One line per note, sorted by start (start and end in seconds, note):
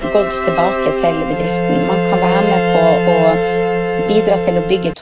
0.00 1.32 C4
0.00 1.32 G4
0.00 4.94 C5
0.00 0.99 E5
0.99 4.94 F5
1.32 4.94 F3
1.32 4.94 A4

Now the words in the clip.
gått tilbake til bedriften. Man kan være med på å bidra til å bygge et